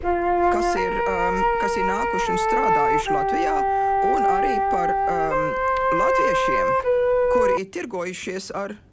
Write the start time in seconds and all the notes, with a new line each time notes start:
0.02 F4
0.75 A#4
2.26 A4
3.06 G4
5.30 C5
6.84 B4